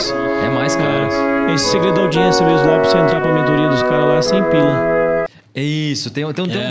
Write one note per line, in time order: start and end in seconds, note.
0.00 1.10 C#3
0.00 1.58 E4
0.00 2.14 G#4
0.00 2.13 C#5
1.10 1.62 C#4
1.62 2.12 B3
1.62 2.09 D#4
2.09 3.18 A#3
2.09 3.14 C#4
2.09 4.24 F#4
2.09 2.65 F#5
2.65 3.18 E5
3.15 5.25 B3
3.15 4.24 B3
3.15 4.23 D#5
4.24 5.26 E3
4.24 5.26 G#4
4.24 5.26 E5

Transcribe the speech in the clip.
sim. É mais caro. É. Esse segredo da audiência mesmo lá, pra você entrar pra mentoria dos caras lá, é 100 pila. É isso, tem, tem, tem É.